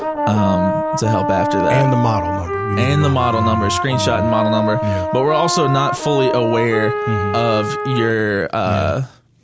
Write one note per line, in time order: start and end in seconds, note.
0.00 0.15 D#4
0.15 0.33 D4
0.34 1.03 D#4
1.03 2.44 D4
2.44 3.15 G4
3.16 3.86 F4
3.90 5.27 D#4
5.27 5.98 F4
5.98 6.69 D#4
6.71 8.10 G#4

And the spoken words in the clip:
um, to help after that. And the model number. We need and the model number, screenshot and model number. But we're also not fully aware Mm-hmm. of your, uh,